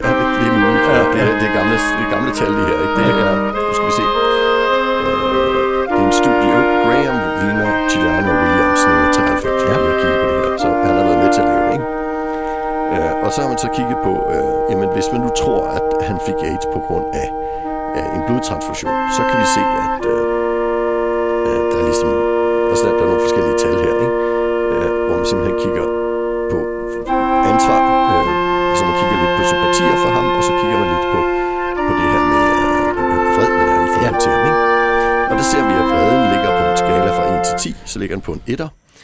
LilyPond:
<<
  \new Staff \with { instrumentName = "flute" } { \time 4/4 \tempo 4 = 51 c''4. cis''8 dis''2~ | dis''4 f''4 g''2 | dis''4 f''4 g''2~ | g''1 |
a''4 ais''2.~ | ais''2. g''4 | a''2. ais''4 | a''4 g''4. f''4. | }
  \new Staff \with { instrumentName = "oboe" } { \time 4/4 g'4 gis'4 ais'4 c''4~ | c''4 ais'4. c''8 d''4 | c''4 ais'2.~ | ais'1 |
c''4 d''2.~ | d''2. c''4~ | c''2. d''4 | a'4 d''4 c''2 | }
  \new Staff \with { instrumentName = "clarinet" } { \time 4/4 dis'2. gis'4~ | gis'8 g'8 f'4 dis'4 d'4 | g'4 f'4 dis'2~ | dis'1~ |
dis'4 f'2.~ | f'2. e'4 | f'1~ | f'2 e'4 a'4 | }
  \new Staff \with { instrumentName = "bassoon" } { \time 4/4 c'8 ais8 gis4. g8 gis8 ais8 | c'4 d'4 dis'4 b4 | c'4 d'4 dis'2 | dis2. dis'4 |
c'4 ais2.~ | ais2. c'4 | f2 f'4 d'4 | c'4 ais4 c'4 f4 | }
>>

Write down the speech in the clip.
ja, det, det er muligt. Ja, det, er, det, er gamle, gamle tal, det her. Ikke? Det er, nu skal vi se. Øh, det er en studie, jo, Graham, Wiener, Giuliano Williams, 1993, hvor Ja. de har kigget på det her. Så han har været med til at lave det, ikke? Øh, og så har man så kigget på, øh, jamen hvis man nu tror, at han fik AIDS på grund af en blodtransfusion, så kan vi se, at øh, der er ligesom, altså der, der er nogle forskellige tal her, ikke? Øh, hvor man simpelthen kigger på ansvar, øh, så man kigger lidt på sympatier for ham, og så kigger man lidt på, på det her med, øh, hvor vred man er i forhold ja. til ham. Ikke? Og der ser vi, at vreden ligger på en skala fra 1 til 10, så ligger den på en 1'er,